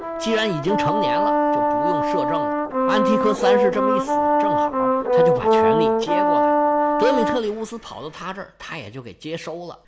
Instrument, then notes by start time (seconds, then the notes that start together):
trombone
0.00 E4
0.67 D4
2.70 C4
3.38 B3
3.73 C4
4.05 D4
4.71 C4
5.06 B3
5.40 A3
6.06 D4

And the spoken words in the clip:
既然已经成年了，就不用摄政了。安提柯三世这么一死，正好他就把权力接过来了。德米特里乌斯跑到他这儿，他也就给接收了。